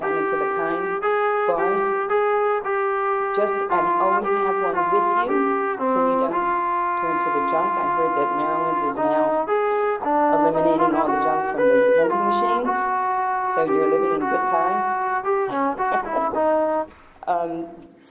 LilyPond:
\new Staff \with { instrumentName = "trombone" } { \time 4/4 \tempo 4 = 114 g'2 gis'4 g'4 | gis'4 g'2 f'4 | g'4 f'4 g'4 c'4 | f'1~ |
f'4 dis'4 gis'4 d'4 | dis'8 f'16 e'16 fis'4 b'4 f'4 | fis'2 g'4 fis'4~ | fis'4 g'8 cis'8 fis'8 e'8 dis'4 | }